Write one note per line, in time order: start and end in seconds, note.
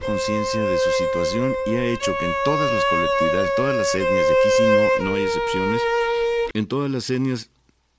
0.01 2.00 C5
2.00 3.99 C#5
3.99 4.99 C5
4.99 6.49 A#4